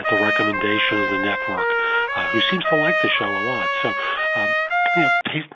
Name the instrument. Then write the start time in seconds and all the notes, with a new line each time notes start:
trumpet
0.03 D#5
0.52 C5
1.57 A#4
2.07 C#5
2.63 D#5
3.13 C#5
4.16 D#5
4.70 F5